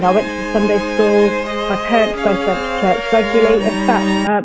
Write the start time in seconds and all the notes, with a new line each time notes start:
0.00 G#3 D#4 C5 G#5
1.43 G#4 D#5
2.14 C#4 C#5 F5
2.50 C4
2.83 A#3 A#4
3.22 G#3
3.57 G3 D#4 A#5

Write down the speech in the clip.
know, I went to Sunday school. My parents both went to church regularly. In fact, uh,